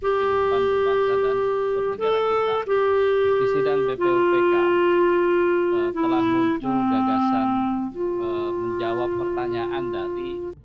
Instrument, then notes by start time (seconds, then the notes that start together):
clarinet
0.01 G4
1.98 A4
2.66 G4
3.97 F4
5.93 E4
6.59 C4
7.91 F4